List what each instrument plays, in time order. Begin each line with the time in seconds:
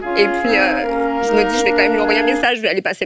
0.00 bassoon C#4, clarinet F4, oboe G#4, flute F5
0.41 bassoon C4, clarinet D#4
0.81 bassoon A#3, clarinet C#4, oboe A#4
1.24 clarinet D#4
1.65 clarinet D4
2.03 oboe G#4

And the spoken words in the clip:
Et puis, je me dis, je vais quand même lui envoyer un message, je vais aller passer